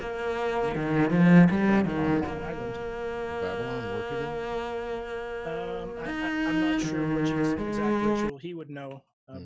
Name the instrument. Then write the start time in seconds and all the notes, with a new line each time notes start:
cello
0.00 A#3
0.75 D#3
1.10 F3
1.50 G3
1.85 D#3
2.25 A#3
6.05 D#4
6.83 D#3
7.57 G#3